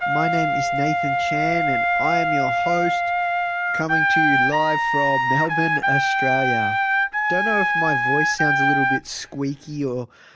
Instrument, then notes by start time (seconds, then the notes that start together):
trumpet
0.00 F5
3.88 G5
4.51 A#5
5.48 G#5
5.82 G5
7.11 G#5
8.38 G5